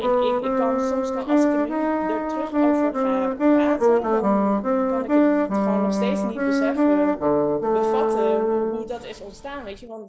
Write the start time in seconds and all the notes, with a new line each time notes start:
0.00 B3
0.41 C4
1.26 D4
1.68 D#4
2.51 D4
2.93 C4
3.39 D4
3.79 A#3
4.02 A3
4.21 G3
4.62 C4
5.08 D4
5.49 G3
6.34 C#4
6.74 D4
7.19 D3
7.61 A3